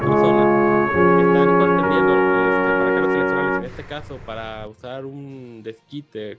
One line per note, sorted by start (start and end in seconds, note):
0.00 0.93 C#3
0.00 0.93 G#3
0.00 0.91 F4
0.00 1.82 C#5
0.91 1.84 F3
0.91 3.65 C#4
0.91 1.81 G#4
1.81 3.67 F#3
1.81 3.63 F#4
1.81 3.63 A#4